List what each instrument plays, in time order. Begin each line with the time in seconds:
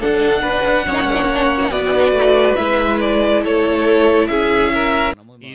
0.00 viola D4, cello D4, violin A4 F#5
0.42 violin B4
0.85 cello A#3, viola C#4, violin C#5
1.70 cello B3, viola F#4, violin B4 D5
2.11 cello A3
2.55 cello G#3, viola E4, violin E5
3.00 violin D5
3.43 cello A3, violin A4 C#5
4.27 cello C#4, violin G#4 E5
4.73 violin A#4